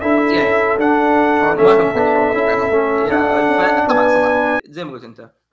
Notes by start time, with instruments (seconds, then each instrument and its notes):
0.00 tuba D4, trombone E4, horn A4, trumpet E5
0.38 tuba C#4
0.77 tuba D4, trombone D4, trumpet F#5
1.56 tuba A3, trombone C#4, trumpet E5
1.94 tuba B3, trombone D4
2.33 tuba C#4, trombone E4
2.69 tuba A3, trombone C#4
3.09 tuba D4, trombone D4, trumpet F#5
3.47 tuba C#4
3.87 tuba B3, horn B4, trumpet G#5